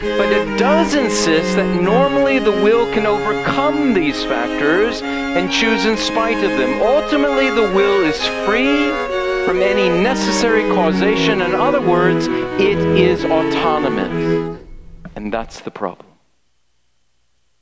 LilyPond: <<
  \new Staff \with { instrumentName = "violin" } { \time 4/4 \tempo 4 = 132 c''4 ais'4 c''2 | cis''4 dis''4 f''2~ | f''4 dis''2 f''4 | g''4 gis''2 dis''4 |
f''4 fis''4 gis''8 fis''8 f''4 | fis''4 dis''4. cis''8 b'4 | ais'4 b'4 gis'4 fis'4 | e'4 a'2 gis'4 | }
  \new Staff \with { instrumentName = "violin" } { \time 4/4 gis'4 ais'4 gis'2~ | gis'1~ | gis'1 | ais'4 c''2. |
cis''2 dis''4 cis''4~ | cis''4 b'4 ais'4 gis'4 | fis'2~ fis'8 e'4 dis'8 | b4 e'4 fis'4 e'4 | }
  \new Staff \with { instrumentName = "viola" } { \time 4/4 dis'1 | cis'4. c'8 cis'2~ | cis'4 dis'2 cis'4~ | cis'4 dis'2 gis'4~ |
gis'4 ais'4 gis'2 | fis'4. gis'8 dis'2 | cis'4 b2~ b8. a16 | gis4 cis'4 b2 | }
  \new Staff \with { instrumentName = "cello" } { \time 4/4 gis4 g4 gis4 fis4 | f8 cis8 gis4 cis2~ | cis4 c'2 cis'4 | ais4 gis2. |
cis'4 c'8 ais8 c'4 cis'8 b8 | ais4 b4 g4 gis8 fis8~ | fis8 e8 dis4 e4 b,4 | e,4 cis4 dis4 e4 | }
>>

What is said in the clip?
but it does insist that normally the will can overcome these factors and choose in spite of them. Ultimately, the will is free from any necessary causation. In other words, it is autonomous. And that's the problem.